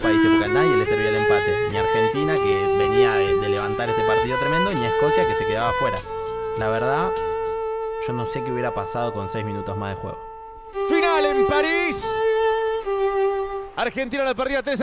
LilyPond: \new Staff \with { instrumentName = "violin" } { \time 4/4 \tempo 4 = 140 e'4 fis'4 gis'2 | a'4 g'2.~ | g'4 a'4 b'4 a'4~ | a'4 b'4 a'2~ |
a'1~ | a'1~ | a'4 g'2. | a'2 g'2 | }